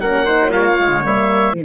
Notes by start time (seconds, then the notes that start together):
0.00 A#3 C#4 A#4 F#5
0.25 D#4 C5
0.49 F4 C#5 F5
0.79 G#3
1.04 G3 A#3 E5